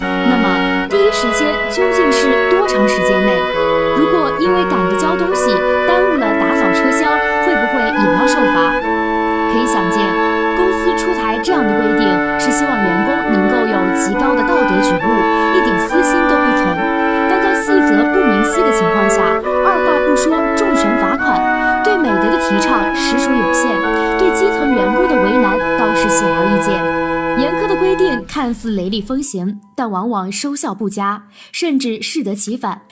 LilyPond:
<<
  \new Staff \with { instrumentName = "trumpet" } { \time 4/4 \tempo 4 = 68 fis''4 e''2 dis''4 | cis''2 d''4 e''4 | fis''4 gis''4 a''2~ | a''4 fis''2.~ |
fis''8 g''8 a''4 g''2 | fis''4 e''4 d''4 e''4 | fis''4 gis''2 fis''4~ | fis''4 gis''2. | }
  \new Staff \with { instrumentName = "oboe" } { \time 4/4 ais'4 b'4 cis''4 b'4~ | b'4 ais'4 b'4 a'4~ | a'4 b'4 cis''2~ | cis''4 a'2. |
b'4 cis''4 d''4 a'4~ | a'8 d''8 cis''4 b'4 a'8 gis'8 | fis'4 b'4 cis''2 | b'1 | }
  \new Staff \with { instrumentName = "clarinet" } { \time 4/4 cis'4 gis'4 fis'2 | gis'4 fis'2 e'4 | d'2 e'2~ | e'4 d'4. e'8 fis'8 e'8 |
d'4 e'4 d'4 e'4 | d'8 a'4 g'8 fis'4 e'4 | b4 e'2. | dis'4 e'2. | }
  \new Staff \with { instrumentName = "bassoon" } { \time 4/4 fis4 gis4 ais4 b4 | e4 fis4 b4 cis'4 | d'4 b4 a2~ | a4 d2 d'8 cis'8 |
b4 a4 b4 cis'4 | d'4 a4 b4 cis'4 | dis'4 e'8 dis'8 cis'8 b8 a4 | b4 e2. | }
>>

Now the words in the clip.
那么，第一时间究竟是多长时间内？如果因为赶着交东西耽误了打扫车厢，会不会也要受罚？可以想见，公司出台这样的规定，是希望员工能够有极高的道德觉悟，一点私心都不存。但在细则不明晰的情况下，二话不说重拳罚款，对美德的提倡实属有限，对基层员工的为难倒是显而易见。严苛的规定看似雷厉风行，但往往收效不佳，甚至适得其反。